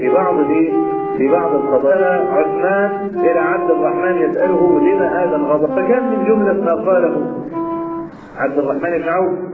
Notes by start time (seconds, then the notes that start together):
0.00 G#4
0.63 G4
1.20 G#4
1.89 G4
3.10 F4
4.35 D4
5.63 C4
6.55 B3
6.71 A3
6.85 B3
7.48 E4